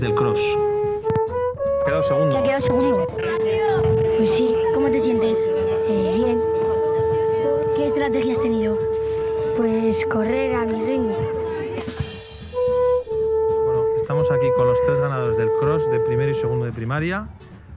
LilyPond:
\new Staff \with { instrumentName = "horn" } { \time 4/4 \tempo 4 = 115 gis'2 a'8 b'8 cis''4~ | cis''4 b'4 a'2~ | a'1~ | a'1~ |
a'1~ | a'1 | b'4 a'2 b'4~ | b'4 a'2. | }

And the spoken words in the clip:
del cross. Quedado segundo. ¿Te ha quedado segundo? Pues sí, ¿cómo te sientes? Eh, bien, ¿Qué estrategia has tenido? pues correr a mi ritmo. Bueno, estamos aquí con los tres ganadores del cross de primero y segundo de primaria.